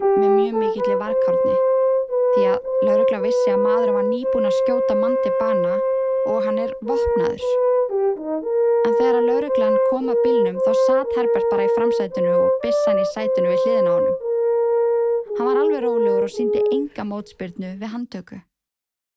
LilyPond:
\new Staff \with { instrumentName = "horn" } { \time 4/4 \tempo 4 = 114 g'4 a'8 b'8 c''2 | b'4 c''4 b'2 | c''1~ | c''4 ais'4 b'4 g'8 dis'8 |
ais'2 c''4 ais'4 | c''4 ais'2 c''4 | d''4 c''2 ais'4~ | ais'4 gis'4 ais'4 gis'4 | }